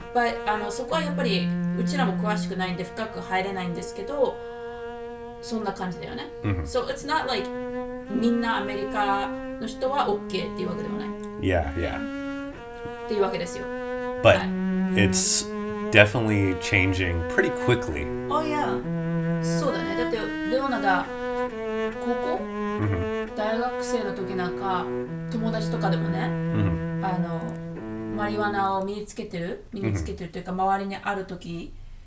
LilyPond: \new Staff \with { instrumentName = "cello" } { \time 4/4 \tempo 4 = 67 ais4 f2 ais4~ | ais1 | b4 c'2 gis4~ | gis4 cis'4 ais4 b4 |
fis4 gis4 ais4 b4 | b,4 e4 e'8 dis'8 cis'8 b8 | a8 b8 gis8 a8 b4 b,4 | e2. a,4 | }